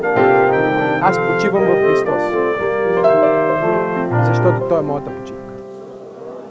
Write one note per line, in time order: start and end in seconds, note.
0.00 0.51 A#3
0.00 0.48 D4
0.00 1.03 A#4
0.00 0.51 F5
0.48 0.73 D#4
0.48 1.02 G5
0.54 1.04 D#3
0.79 1.01 D4
1.01 1.55 F3
1.01 1.52 C4
1.01 1.54 A4
1.01 1.54 F5
1.54 1.80 G3
1.54 1.81 A#3
1.54 2.05 G4
1.54 2.04 D#5
1.80 2.04 A3
1.80 2.06 C4
2.04 2.30 A#3
2.04 2.31 D4
2.04 2.56 F4
2.04 3.07 D5
2.31 2.57 A3
2.31 2.57 C4
2.57 2.85 G3
2.57 3.59 A#3
2.57 3.59 G4
2.85 3.09 F3
3.07 3.60 D#3
3.07 4.10 C5
3.59 4.09 F3
3.59 4.11 A3
3.59 4.62 F4
4.09 4.60 A#2
4.09 4.63 D4
4.09 4.62 A#4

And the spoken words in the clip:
аз почивам в Христос, защото Той е моята почивка.